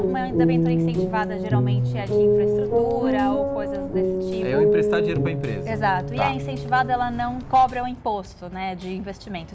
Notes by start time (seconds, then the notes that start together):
0.00 F#3
0.34 E3
0.95 F#3
1.50 B2
2.08 G#3
2.71 A#3
3.01 C4
3.31 C#4
3.92 F#3
4.51 G#3
5.15 C#3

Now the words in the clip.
Uma debenture incentivada geralmente é de infraestrutura ou coisas desse tipo. É eu emprestar dinheiro para a empresa. Exato. E Tá. a incentivada, ela não cobra o imposto, né, de investimento.